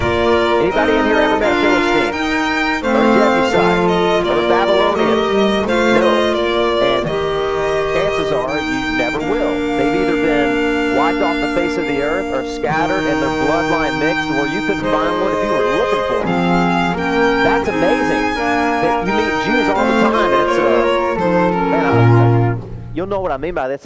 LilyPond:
<<
  \new Staff \with { instrumentName = "violin" } { \time 4/4 \tempo 4 = 85 d''4 dis''4 f''4 g''4 | f''4. dis''8 d''4 dis''4 | f''8 dis''8 d''4 dis''2 | g''4 f''2.~ |
f''2 g''2~ | g''4 dis''2 f''4 | g''4 gis''2 g''4 | f''8 dis''8 cis''4 c''8 ais'4. | }
  \new Staff \with { instrumentName = "flute" } { \time 4/4 ais'4. a'8 ais'2 | c''4 a'4 ais'2 | c''4 ais'2.~ | ais'1~ |
ais'1~ | ais'4 c''2 gis'4 | ais'4 gis'4 ais'2 | c''4. ais'8 a'4 f'4 | }
  \new Staff \with { instrumentName = "clarinet" } { \time 4/4 f'4 dis'4 f'4 dis'4 | c'4 f'2 g'4 | f'2 g'2 | dis'4 d'2.~ |
d'2 dis'2~ | dis'2 gis'4 c'4 | cis'4 dis'4 ais4 dis'8 d'8 | c'8 f'4. dis'8 cis'4. | }
  \new Staff \with { instrumentName = "double bass" } { \time 4/4 ais4 c'4 d'4 dis'4 | a4 f4 ais4 a8 g8 | a4 ais4 dis2~ | dis4 ais2.~ |
ais2 dis2~ | dis4 gis2 f4 | ais4 c'4 d'4 dis'4 | a4 ais4 f4 ais,4 | }
>>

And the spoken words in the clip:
Anybody in here ever met a Philistine? Or a Jebusite? Or a Babylonian? No. And chances are you never will. They've either been wiped off the face of the earth or scattered and their bloodline mixed where you couldn't find one if you were looking for them. That's amazing that you meet Jews all the time, and it's a, man, I, I, you'll know what I mean by this.